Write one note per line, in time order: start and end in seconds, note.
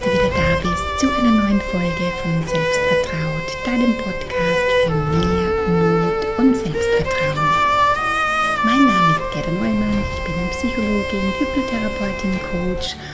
0.01 0.31 B4
0.31 0.62 C5
0.63 1.51 D5
1.51 2.42 C5
2.46 3.06 B4
3.06 4.28 C5
4.30 4.88 B4
4.88 6.72 A4
6.73 7.04 A#4
7.04 7.35 C5
7.35 7.95 D5
7.95 8.56 D#5
8.56 9.17 D5
9.19 12.86 C5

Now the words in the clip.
du wieder da bist zu einer neuen Folge von Selbstvertraut, deinem Podcast für mehr Mut und Selbstvertrauen. Mein Name ist Gerda Neumann, ich bin Psychologin, Hypnotherapeutin, Coach